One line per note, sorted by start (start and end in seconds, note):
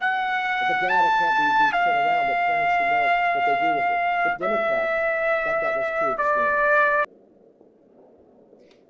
0.00 0.88 F#5
0.89 1.72 A5
1.72 4.37 F5
4.41 6.17 E5
6.17 7.05 D5